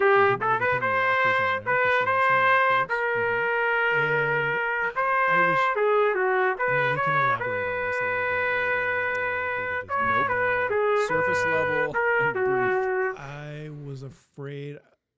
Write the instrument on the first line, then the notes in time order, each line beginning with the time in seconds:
trumpet
0.00 G4
0.41 A4
0.59 B4
0.81 C5
1.66 B4
2.05 C5
2.89 A#4
4.95 C5
5.75 G#4
6.14 F#4
6.58 B4
6.95 C#5
7.39 B4
9.89 C#5
10.28 B4
10.70 G#4
11.08 B4
11.93 A#4
12.35 F#4